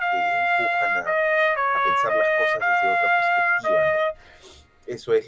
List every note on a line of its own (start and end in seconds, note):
0.00 1.03 F5
1.05 1.56 D#5
1.56 2.07 C#5
2.08 2.60 D#5
2.60 3.63 F5
3.63 4.15 D#5